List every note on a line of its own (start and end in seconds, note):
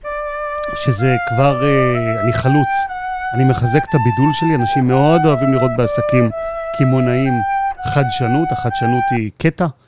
0.03 0.98 D5
0.98 1.46 F5
1.47 1.94 D5
1.94 2.42 E5
2.43 2.87 G5
2.87 3.60 F#5
3.62 3.86 G5
3.86 4.58 A5
4.58 4.82 G5
4.88 5.29 F#5
5.29 5.77 E5
5.80 6.28 D5
6.29 7.25 E5
7.25 7.73 G5
7.76 8.69 F#5
8.69 9.17 G5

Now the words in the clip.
שזה כבר, אה, אני חלוץ. אני מחזק את הבידול שלי, אנשים מאוד אוהבים לראות בעסקים קמעונאים חדשנות, החדשנות היא קטע,